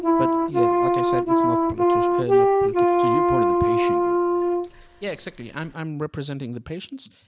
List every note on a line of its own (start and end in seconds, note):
0.00 0.50 E4
0.50 1.24 F4
1.24 1.73 E4
1.74 2.24 F4
2.25 2.71 G4
2.71 4.69 F4